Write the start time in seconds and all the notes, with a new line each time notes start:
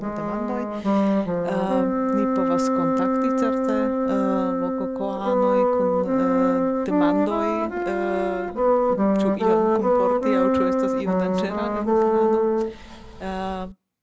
0.00 G#3
0.83 G3
1.25 F3
1.66 C4
5.22 B3
6.05 C4
6.87 D4
7.29 E4
7.69 F4
8.55 B3
8.95 G3
9.38 A3
9.81 B3
10.20 C4
11.05 F#3
11.48 G#3
11.85 A3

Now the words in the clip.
la demandoj. Uh, eh, ni povas kontakti certe uh, loko koanoj kun uh, demandoi uh, ĉu ion kunporti aŭ ĉu estas io danĝera en Kanado. Uh,